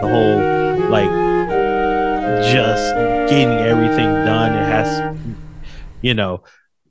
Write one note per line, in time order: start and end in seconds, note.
0.00 0.73 D#3
0.00 1.11 F#4
0.00 0.36 C5
0.00 0.76 F#5
0.36 0.73 A#4
0.74 1.48 F3
0.74 1.45 G#4
0.74 1.49 G#5
1.11 1.47 F4
1.45 2.23 G3
1.45 2.94 D#4
1.45 2.18 A#4
1.45 2.20 F#5
2.20 2.93 G#3
2.20 2.95 C5
2.20 3.67 F5
2.93 3.66 A#3
2.93 3.67 D4
2.93 5.15 A#4
3.66 5.13 D#3
3.66 4.39 D#4
3.66 5.15 G5
4.39 5.12 D4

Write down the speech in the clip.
the whole like just getting everything done. It has, you know,